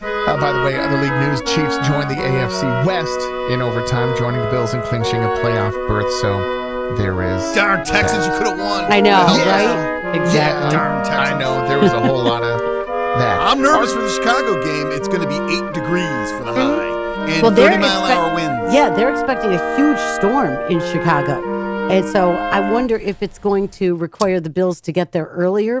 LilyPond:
<<
  \new Staff \with { instrumentName = "flute" } { \time 4/4 \tempo 4 = 84 dis''4 e''4 fis''4. e''8 | dis''2 e''4 fis''8 e''8 | dis''2 e''4 fis''4 | f''4 dis''4 d''4 dis''4 |
f''4 d''4 f''4 dis''4~ | dis''4 d''4 c''4 d''4 | dis''4 f''2 dis''4~ | dis''8 d''8 c''4 ais'4 f''4 | }
  \new Staff \with { instrumentName = "oboe" } { \time 4/4 b'8 ais'8 gis'4 cis''4 b'8 ais'8 | b'2. cis''4 | b'2 ais'8 gis'8 fis'4 | b'8 ais'4 gis'4. ais'4 |
c''4 ais'4 d''4 c''4~ | c''4 ais'4 gis'4 ais'4~ | ais'4 c''4 ais'8 f'8 g'4~ | g'4 gis'4 ais'4 c''4 | }
  \new Staff \with { instrumentName = "clarinet" } { \time 4/4 gis'8 fis'8 e'8 dis'8 cis'4 fis'4~ | fis'2 gis'4 fis'4~ | fis'2 e'4 dis'4~ | dis'8 d'8 dis'4 f'4 ais4 |
f'4. g'8 gis'4 g'4~ | g'4. f'8 dis'4 f'4 | dis'2 d'4 ais4~ | ais4 f'4. dis'4 d'8 | }
  \new Staff \with { instrumentName = "bassoon" } { \time 4/4 gis4 cis'8 b8 ais8 gis8 fis4 | b4. ais8 gis4 ais4 | b4 b,4 cis4 dis4 | gis8 ais8 b4 f4 g4 |
a4 ais4 b4 c'4~ | c'4 g4 gis2 | g4 gis4 ais4 dis4~ | dis4 f4 g4 gis4 | }
>>